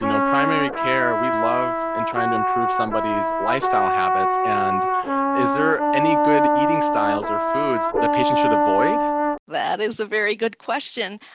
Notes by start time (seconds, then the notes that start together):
0.01 C#4
0.73 E4
2.15 F#4
2.90 E4
3.61 F#4
5.05 C#4
5.77 D4
7.22 E4
7.96 D4